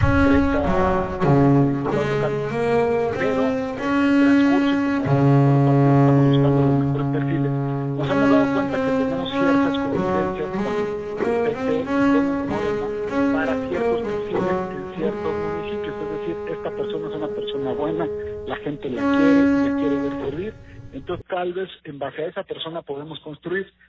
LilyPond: \new Staff \with { instrumentName = "double bass" } { \time 4/4 \tempo 4 = 95 cis'4 fis4 cis4 gis4 | ais4 c'4 cis'2 | cis1~ | cis8. cis'4 c'4 cis'4 fis16~ |
fis8. gis4 ais8 c'8 cis'4 gis16~ | gis8. cis'8 c'8 ais8 gis8 fis4 gis16~ | gis1~ | gis2 cis'2 | }